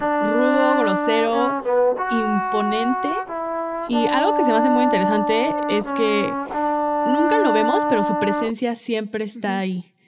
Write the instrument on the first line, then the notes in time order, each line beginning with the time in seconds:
trombone
0.00 D4
1.30 C#4
1.63 B3
1.97 F#4
3.27 E4
3.92 D4
5.84 C#4
6.53 D4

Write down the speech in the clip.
rudo, grosero, imponente. Y algo que se me hace muy interesante es que nunca lo vemos, pero su presencia siempre está ahí.